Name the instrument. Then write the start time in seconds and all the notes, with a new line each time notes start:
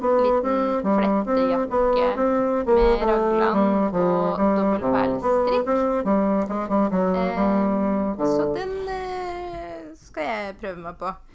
bassoon
0.00 B3
0.42 C4
0.83 G3
1.25 C4
1.69 B3
2.16 C4
2.65 A#3
2.99 A3
3.51 G3
3.91 F3
4.37 G3
4.80 C3
5.21 B3
5.65 C4
6.04 G3
6.48 G#3
6.68 G3
6.90 F#3
7.35 G3
8.17 D3